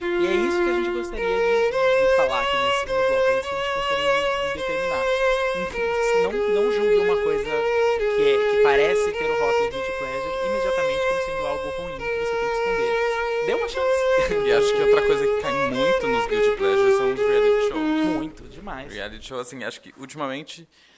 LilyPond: \new Staff \with { instrumentName = "violin" } { \time 4/4 \tempo 4 = 105 f'2 ais'4 c''4 | cis''4 c''4 cis''2 | c''2 ais'4 gis'4~ | gis'4 ais'4 gis'2 |
ais'4 c''2.~ | c''4 ais'2. | c''4 gis'2 cis''8 c''8 | ais'8 gis'8 g'4 gis'4 dis'4 | }